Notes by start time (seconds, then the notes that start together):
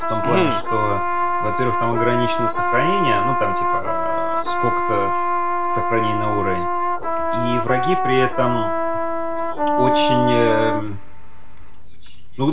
0.00 E4
0.64 F4
1.94 E4
2.54 F4
3.85 E4
4.45 F4
7.03 E4
7.67 F#4
8.31 E4
9.56 D4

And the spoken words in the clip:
в том плане, Мгм. что, во-первых, там ограничено сохранение, ну там типа э, сколько-то сохранений на уровень. И враги при этом очень... эм, Ну,